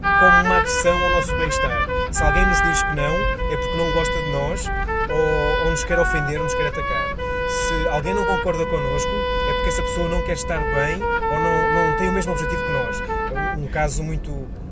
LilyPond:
\new Staff \with { instrumentName = "oboe" } { \time 4/4 \tempo 4 = 142 g'4 a'8 b'8 c''4 b'8 c''8 | d''8 b'8 g'2 c''4 | b'2. g'8 a'8 | b'2 fis'4 b'4 |
cis''4 b'2 ais'4 | b'1~ | b'4 a'4 ais'8 a'4.~ | a'4 b'2 a'8 g'8 | }